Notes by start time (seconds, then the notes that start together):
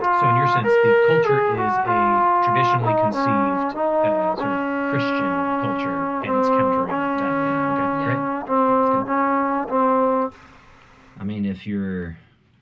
0.00 F4
0.63 A#4
1.25 G#4
1.57 F#4
1.86 F4
2.84 D#4
3.12 C#4
3.74 D#4
4.39 C#4
6.25 C4
6.89 C#4
8.46 C4
9.05 C#4
9.68 C4